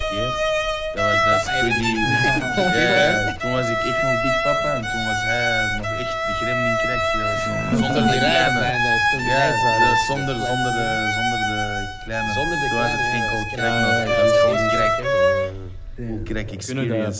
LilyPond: \new Staff \with { instrumentName = "violin" } { \time 4/4 \tempo 4 = 124 dis''2 e''4 fis''8 gis''16 a''16 | gis''4 fis''2 e''4~ | e''2 fis''2 | e''1 |
fis''2 gis''4 a''4~ | a''4 fis''2.~ | fis''4 gis''2. | fis''4 d''4 e''4 cis''4 | }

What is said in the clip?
keer. Dat was Papa pretty. Ja, ja, toen was ik echt nog Big Papa en toen was hij nog echt de gremlin crack. Dat was nog zonder de kleine. Ja, zonder, zonder, zo. de, zonder de kleine. Zonder de toen kleine, was het enkel crack nog. Dat is gewoon crack. Hoe crack Kunnen dat experience.